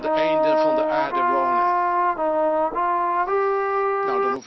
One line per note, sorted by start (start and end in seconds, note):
0.00 1.09 D#4
1.10 2.16 F4
2.16 2.71 D#4
2.74 3.27 F4
3.27 4.36 G4